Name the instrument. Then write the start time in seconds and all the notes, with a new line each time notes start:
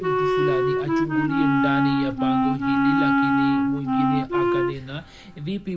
clarinet
0.00 F#4
0.84 E4
1.06 D#4
1.27 C#4
2.14 C4
2.57 C#4
3.82 C4
4.29 F4